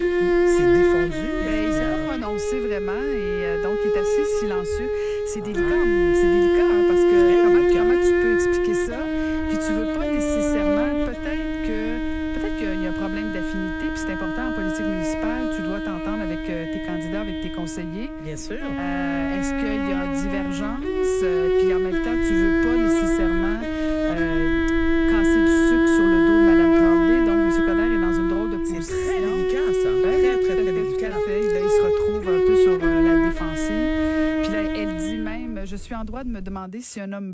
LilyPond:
\new Staff \with { instrumentName = "viola" } { \time 4/4 \tempo 4 = 54 f'4 dis'4 gis'2~ | gis'4 f'2. | dis'4 d'4 dis'2~ | dis'1~ |
dis'8. cis'2 fis'4 e'16~ | e'4~ e'16 dis'8 e'2~ e'16~ | e'2 fis'2 | gis'4 fis'8 e'8 dis'2 | }